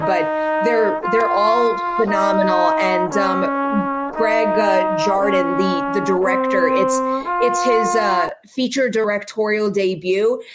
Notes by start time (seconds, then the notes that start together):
0.00 D#4
1.03 F4
2.07 D#4
3.10 C#4
4.14 D#4
5.18 C#4
6.23 C4
7.24 F4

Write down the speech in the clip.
but they're they're all phenomenal. And um, greg uh, jardin the the director it's it's his uh, feature directorial debut.